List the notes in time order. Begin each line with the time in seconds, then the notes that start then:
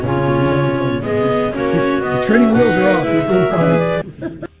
0.00 C#3 C#4 F4 C#5
1.02 G#3 B3 G#4 D#5
1.51 A#3 C#4 F#4 C#5
1.99 B3 D#5
2.25 C#4 E5
2.51 B2 D#4 B4 F#5
2.80 A#3
3.02 G#3 E4 E5
3.27 F#3 F#4 A#4
3.50 E3 G#4 B4
3.78 D5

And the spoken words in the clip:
what to do. He's on his own now. He's he's the training wheels are off. He's doing fine.